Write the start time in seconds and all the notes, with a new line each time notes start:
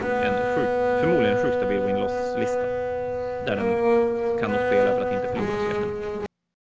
0.00 B3
3.58 A#3
4.47 B3
5.37 G#3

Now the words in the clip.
en sjukt, förmodligen en sjukt stabil win-loss-lista. Där den kan nog spela för att inte förlora så jättemycket.